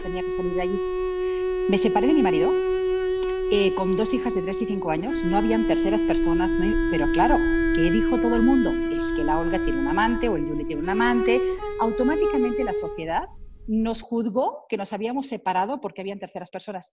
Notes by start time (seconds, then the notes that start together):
0.00 F#4
5.07 E4
10.83 F#4
11.58 G#4